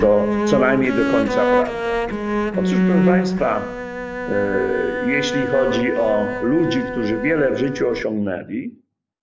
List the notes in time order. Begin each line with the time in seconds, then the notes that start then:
0.00 G#3
0.86 C#4
1.27 B3
1.66 A#3
2.10 G#3
2.52 F#3
3.39 B3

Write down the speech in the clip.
to co najmniej do końca prawda. Otóż, proszę Państwa, e, jeśli chodzi o ludzi, którzy wiele w życiu osiągnęli,